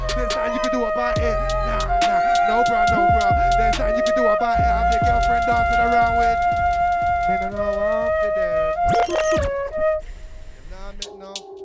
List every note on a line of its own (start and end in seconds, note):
0.00 1.87 D#5
1.87 3.75 F5
3.76 4.39 D#5
4.39 7.51 F5
7.53 8.75 D#5
8.75 9.06 F5
9.09 9.38 D#5
9.38 9.69 C#5
9.70 10.01 D#5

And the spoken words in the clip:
There's nothing you can do about it. Nah, nah, no, bro, no, bro. There's nothing you can do about it. Have your girlfriend dancing around with. Me no know what I'm for them. Them nah, me no.